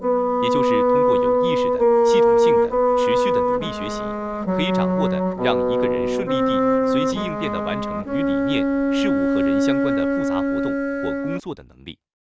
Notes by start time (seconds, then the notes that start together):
0.00 B3
1.78 A#3
2.69 B3
3.59 G#3
4.45 F#3
5.36 B2
6.25 C4
7.14 G#3
8.04 C#4